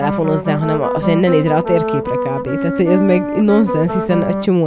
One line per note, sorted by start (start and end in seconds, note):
0.00 0.20 G3
0.22 0.43 F#3
0.44 0.59 G3
0.59 0.79 A3
0.81 1.01 B3
1.01 1.21 G3
1.25 1.44 C4
1.44 1.63 B3
1.63 2.03 A3
2.03 2.44 B3
2.44 2.84 C#4
2.84 3.45 D4
3.46 3.65 C#4
3.65 3.85 B3
3.87 4.07 A3
4.07 4.46 G3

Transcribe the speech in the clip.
telefonozzál, hanem azt mondja, hogy ne nézz rá a térképre kb. Tehát, hogy ez meg nonsens, hiszen egy csomó